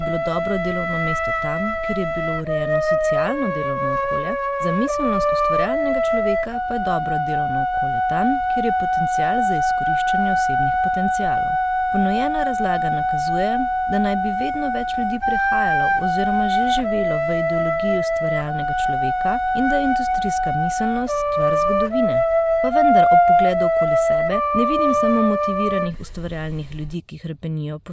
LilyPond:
\new Staff \with { instrumentName = "flute" } { \time 4/4 \tempo 4 = 74 e''2. dis''4 | cis''2 d''4 e''4 | fis''1~ | fis''1~ |
fis''2~ fis''8. g''4 fis''16~ | fis''8. e''2 fis''4~ fis''16~ | fis''2 d''4 e''4 | f''4 e''4 d''2 | }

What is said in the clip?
bilo dobro delovno mesto tam, kjer je bilo urejeno socialno delovno okolje, za miselnost ustvarjalnega človeka pa je dobro delovno okolje tam, kjer je potencial za izkoriščanje osebnih potencialov. Ponojena razlaga nakazuje, da naj bi vedno več ljudi prehajalo oziroma že živelo v ideologiji ustvarjalnega človeka in da je industrijska miselnost stvar zgodovine. Pa vendar ob pogledu okoli sebe ne vidim samo motiviranih ustvarjalnih ljudi, ki hrepenijo po